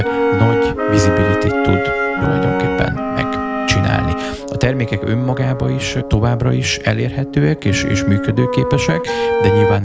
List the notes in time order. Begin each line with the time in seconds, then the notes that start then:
0.00 A#3 C#4 A#4 F#5
0.72 C4 D#4 G#4 D#5
1.48 C#4 F5
2.16 F#3 A#4 F#5
2.90 G#3 C4 G#4 D#5
4.36 C#3 C#4 F5
7.62 C#4
8.35 B3
9.05 A#3 A#4 G5